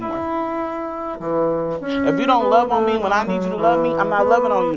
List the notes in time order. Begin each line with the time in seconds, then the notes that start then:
0.00 E4
1.19 E3
1.80 C#4
2.37 B3
2.69 A3
2.99 G#3
3.26 F#3
3.56 E3
4.15 B3